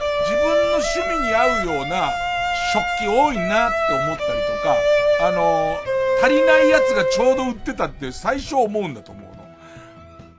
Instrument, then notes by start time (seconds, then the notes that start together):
violin
0.00 D5
0.83 E5
1.67 F5
3.34 E5
4.19 D5
5.85 C5